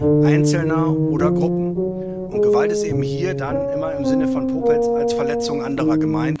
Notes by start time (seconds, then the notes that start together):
0.00 D3
0.57 D#3
1.18 F3
1.75 F#3
2.32 G#3
2.90 C#3
3.49 C#4
4.03 C4
4.60 A#3
5.77 D#3